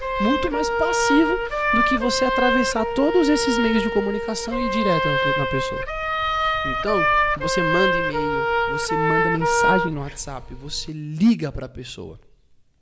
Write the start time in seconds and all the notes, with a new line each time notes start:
0.00 C5
0.51 A#4
1.50 D5
2.00 C5
2.74 A#4
4.50 C5
5.86 D#5
6.86 D5
7.40 C5
8.12 A#4
8.88 A4
9.40 A#4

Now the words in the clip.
muito mais passivo do que você atravessar todos esses meios de comunicação e ir direto no na pessoa. Então, você manda e-mail, você manda mensagem no WhatsApp, você liga para a pessoa.